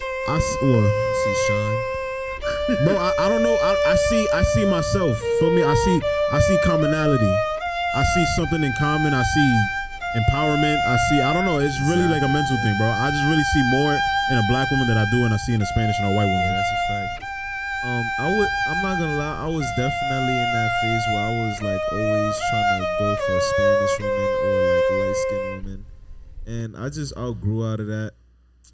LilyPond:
\new Staff \with { instrumentName = "violin" } { \time 4/4 \tempo 4 = 75 c''2. d''4~ | d''2~ d''8 ais'4 d''8~ | d''8 dis''4 f''4 g''4.~ | g''8 f''2 g''4.~ |
g''2.~ g''8 f''8~ | f''4. g''2~ g''8~ | g''8 f''2~ f''8 dis''4 | f''8 dis''8 cis''4 c''2 | }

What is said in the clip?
I s- well, See shine. bro, I, I don't know. I, I see I see myself. For me, I see I see commonality. I see something in common. I see empowerment. I see I don't know. It's really like a mental yeah. thing, bro. I just really see more in a black woman than I do and I see in a Spanish and a white woman. Yeah, that's a fact. Um, I would. I'm not gonna lie. I was definitely in that phase where I was like always trying to go for a Spanish woman or like light skinned woman, and I just outgrew out of that.